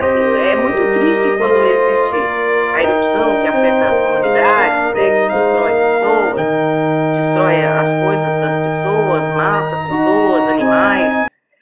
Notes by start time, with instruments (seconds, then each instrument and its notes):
0.00 tuba C4, trombone G4, horn C5, trumpet D#5
0.69 tuba G3, horn A#4
1.40 tuba A3, trombone F4, horn C5
2.11 tuba A#3, horn A#4, trumpet D5
2.82 trombone D#4, tuba D#4, trumpet G5
3.19 tuba D4
3.52 tuba C4, horn C5
3.89 tuba A#3
4.22 tuba G#3, trumpet F5
4.56 tuba A#3, trombone D4, horn A#4
4.94 tuba G3, trombone D#4, trumpet D#5
5.29 tuba G#3, horn C5, trumpet F5
5.64 tuba A#3, horn A#4
6.03 trombone D4
6.36 tuba D#3, trombone D#4, trumpet G5
9.52 trumpet A#5
9.88 tuba D#4, trombone F#4, horn D#5
10.58 tuba C4, trombone D#4, trumpet G#5